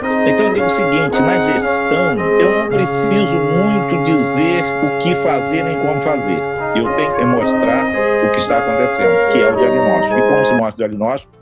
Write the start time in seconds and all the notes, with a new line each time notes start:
0.00 C4 D#4 D#5
0.06 G#4
0.56 C#4 F5
1.11 C4 D#4 F#5
1.61 C#4 F5
2.16 G#3 C4 D#5
2.69 C#3 C#4 F5
6.59 D#4
6.83 C#4 F4 D#5
7.13 C#5
7.38 C4 D#4 D#5
7.63 A#4
7.92 G#3 G#4 C5
8.46 C#4 C#5 F5
9.00 A#3 A#4
9.27 G#3
9.53 G3 D#4 A#5
10.08 G#3 C5 G#5